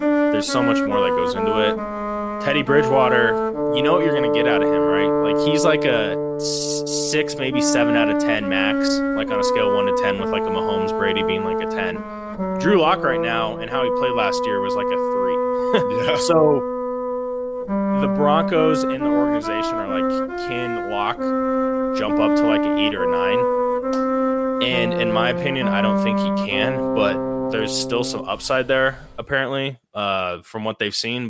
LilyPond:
\new Staff \with { instrumentName = "bassoon" } { \time 4/4 \tempo 4 = 68 d'8 cis'8 b8 a8 gis4 a4 | d1~ | d8 d'4 cis'4 b4 a8~ | a4. gis8 fis8 e4 b8~ |
b1 | g4 c'8 d'8 e'8 c'8 f'4 | c'4 d'4 b4 c'4 | f4 g4 c2 | }